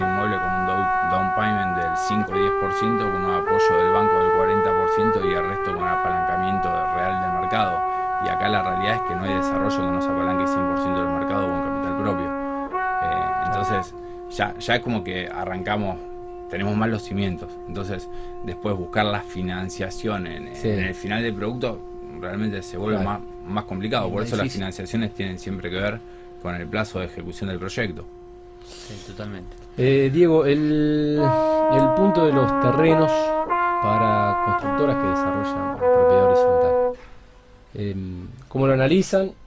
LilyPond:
\new Staff \with { instrumentName = "trombone" } { \time 4/4 \tempo 4 = 52 fis'2 g'4 a'4~ | a'8 g'8 fis'2. | cis'2. fis'4 | f'1~ |
f'1~ | f'1~ | f'2. dis'4 | cis'8 dis'8 f'4 cis'4 b4 | }